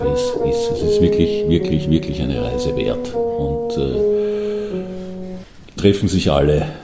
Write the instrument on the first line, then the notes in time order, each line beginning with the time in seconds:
tuba
0.00 B3
0.39 A#3
0.80 G#3
1.58 F#3
2.34 B3
3.12 A#3
3.92 G#3
4.70 F#3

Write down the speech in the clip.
wie es ist. Es ist wirklich, wirklich, wirklich eine Reise wert. Und äh, treffen sich alle,